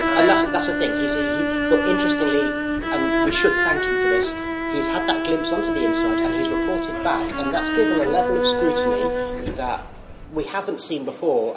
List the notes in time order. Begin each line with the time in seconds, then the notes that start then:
0.00 E4
0.45 D4
2.82 E4
3.30 F4
3.76 F#4
4.23 E4
7.31 C#4
7.54 D#4
8.04 B3